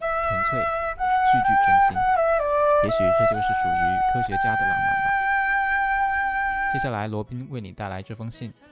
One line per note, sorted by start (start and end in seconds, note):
0.00 0.95 E5
0.97 1.43 F#5
1.43 1.91 G5
1.93 2.16 F#5
2.16 2.39 E5
2.39 2.87 D5
2.87 3.33 E5
3.33 4.28 F#5
4.31 6.89 G5